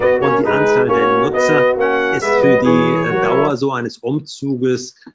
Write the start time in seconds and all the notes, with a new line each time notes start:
0.00 B3 F#4 D#5
0.20 A#3 C#4 C#5
0.43 G#3 D#4 G#4 B4
0.87 A#3 C#4 F#4 C#5
1.33 B3 D#5
1.76 A#3 C#4 F#5
2.20 G#3 B3 B4 E5
2.40 F#3 D#5
2.63 E3 G#4 C#5
3.08 F#3 F#4 A#4
3.29 E4